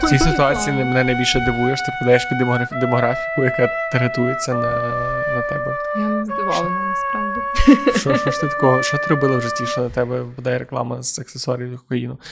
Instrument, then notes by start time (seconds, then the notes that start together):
trumpet
0.00 F#5
2.70 E5
4.50 D5
6.28 C#5
8.05 D5